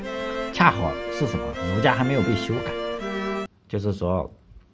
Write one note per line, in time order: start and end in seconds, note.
0.00 0.53 A3
0.00 0.98 C4
0.00 0.51 C5
0.00 0.54 E5
0.52 1.99 A#3
0.52 1.51 F4
0.52 1.53 D5
1.05 1.54 A#3
1.52 2.49 C4
1.52 2.00 C5
1.52 2.00 E5
1.99 2.48 A3
1.99 2.98 F4
1.99 2.49 F5
2.49 2.98 A#3
2.49 3.46 A#3
2.49 2.99 D5
2.98 3.46 G3
2.98 3.46 G4
2.98 3.46 E5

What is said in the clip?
恰好是什么？儒家还没有被修改，就是说